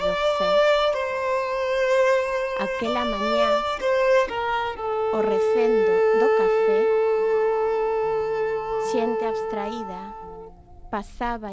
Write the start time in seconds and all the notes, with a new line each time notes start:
0.00 D5
0.93 C5
2.84 D5
3.80 C5
4.29 A#4
4.76 A4